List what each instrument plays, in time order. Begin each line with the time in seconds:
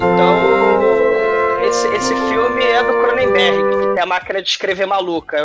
0.00 tuba F3, trombone C4, horn A4, trumpet F5
0.40 tuba G3, horn A#4
0.79 tuba A3, horn C5, trumpet E5
1.19 trombone F4
1.57 tuba A#3, trumpet D5
1.99 tuba C4, horn A#4
2.19 horn A4
2.40 tuba A#3, horn A#4
3.19 tuba G3, trombone G4, horn B4